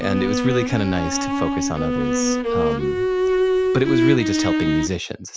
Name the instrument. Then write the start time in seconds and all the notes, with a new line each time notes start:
viola
0.00 B3
0.68 C#4
1.76 B3
2.44 A#3
2.78 F#4
3.84 E4
4.18 D#4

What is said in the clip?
and it was really kind of nice to focus on others um but it was really just helping musicians